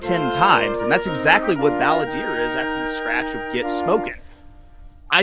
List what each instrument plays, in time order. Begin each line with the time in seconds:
0.00 bassoon A3, clarinet F4, oboe C5, flute F5
0.50 bassoon A#3, flute D5
0.78 oboe A#4
1.04 bassoon C4, clarinet D#4, flute D#5
1.27 oboe A4
1.41 oboe G4
1.54 bassoon D4, clarinet F4, oboe A#4, flute F5
2.05 bassoon D#4, clarinet D#4, flute G5
3.60 bassoon D4, clarinet F4, flute F5